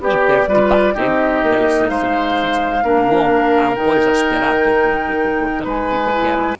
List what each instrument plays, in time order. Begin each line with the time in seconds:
0.00 bassoon B3, clarinet G4, oboe G4, flute D5
0.47 bassoon G3, clarinet F4, oboe B4
0.93 bassoon C4, clarinet D#4, oboe G4, flute D#5
1.42 bassoon A#3
1.88 bassoon G#3, oboe C5, flute F5
2.83 bassoon A#3, clarinet D4, oboe A#4
3.75 bassoon D#3, clarinet D#4, flute G5
5.64 bassoon G#3, oboe B4, flute G#5
6.10 clarinet E4